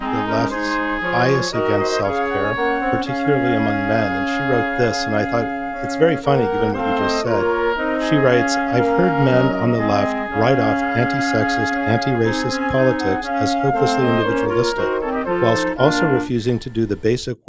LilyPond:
<<
  \new Staff \with { instrumentName = "flute" } { \time 4/4 \tempo 4 = 118 gis'8 ais'8 c''4 cis''4 dis''4 | f''8 fis''16 gis''16 fis''4 f''2~ | f''1~ | f''16 fis''4 f''8 dis''8 cis''4 dis''8.~ |
dis''16 f''2 dis''4.~ dis''16~ | dis''16 f''2.~ f''8. | gis''4. fis''8 f''4. dis''8 | cis''4 c''8 cis''16 dis''16 c''4 ais'4 | }
  \new Staff \with { instrumentName = "oboe" } { \time 4/4 dis'4 gis'2 ais'8 c''8 | cis''2 gis'2~ | gis'1~ | gis'16 ais'4 c''4 ais'4. gis'16~ |
gis'4~ gis'16 ais'2 gis'8.~ | gis'1~ | gis'2. c''4~ | c''8 ais'4 a'16 g'16 a'4 f'4 | }
  \new Staff \with { instrumentName = "clarinet" } { \time 4/4 c'8 cis'8 dis'4 f'4 fis'4 | gis'4 cis'2.~ | cis'1~ | cis'4~ cis'16 c'4 f'4 dis'8.~ |
dis'16 cis'2. c'8.~ | c'16 cis'2.~ cis'8. | dis'8 cis'8 dis'4 cis'4 c'4 | cis'8 f'8 fis'8 c'8 f'8 dis'8 d'4 | }
  \new Staff \with { instrumentName = "bassoon" } { \time 4/4 gis2 f4 dis4 | cis4 ais8 c'8 cis'2 | cis2.~ cis16 cis'8.~ | cis'16 ais4 a4 ais4 c'8.~ |
c'16 cis'4 ais4 fis4 gis8.~ | gis16 cis2~ cis8. cis'4 | c'2 cis'4 a4 | ais4 dis4 f4 ais,4 | }
>>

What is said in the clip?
the left's bias against self care particularly among men. And she wrote this, and I thought it's very funny given what you just said. She writes, I've heard men on the left write off anti sexist, anti racist politics as hopelessly individualistic, whilst also refusing to do the basic